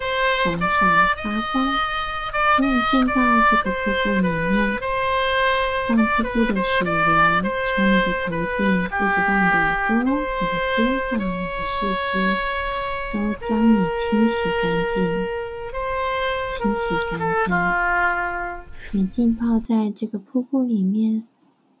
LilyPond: \new Staff \with { instrumentName = "oboe" } { \time 4/4 \tempo 4 = 103 c''4 d''4 dis''2 | d''8 dis''8. d''4 c''4 b'8.~ | b'16 c''2 d''8 b'8 c''8 d''16~ | d''8. c''4. b'4 g'8.~ |
g'4~ g'16 c''2 cis''8.~ | cis''2. ais'4~ | ais'2. c''4~ | c''8 ais'4 a'8 f'2 | }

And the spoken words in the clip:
闪闪发光。请你进到这个瀑布里面，让瀑布的水流从你的头顶一直到你的耳朵、你的肩膀、你的四肢，都将你清洗干净。清洗干净。你浸泡在这个瀑布里面，